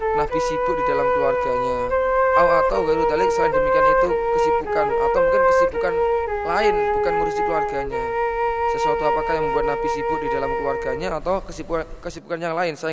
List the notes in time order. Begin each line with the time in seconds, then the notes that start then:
0.00 A4
0.30 B4
1.89 C5
2.72 A#4
3.52 C5
4.08 A#4
4.65 G#4
4.89 A#4
5.15 C5
5.73 A#4
6.27 G#4
7.90 A#4